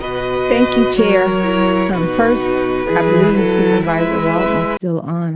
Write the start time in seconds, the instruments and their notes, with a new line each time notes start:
0.00 cello B2, viola F#4, violin B4 D#5
0.95 cello F#3, violin A#4 C#5
1.43 viola E4
1.90 cello B2, viola D#4, violin F#4 B4
2.86 cello E3, viola E4, violin G#4
3.34 cello F#3, violin A4
3.84 cello G#3, violin B4 E5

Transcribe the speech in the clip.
Thank you, Chair. Um, first, I believe Supervisor Walton is still on.